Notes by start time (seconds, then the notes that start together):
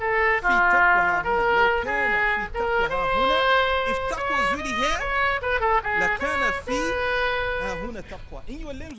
0.00 A4
0.42 F4
1.24 A#4
1.85 G#4
2.54 A#4
2.89 C5
4.16 C#5
4.57 D#5
4.99 C#5
5.41 B4
5.60 A4
5.83 G#4
6.19 C#5
6.66 B4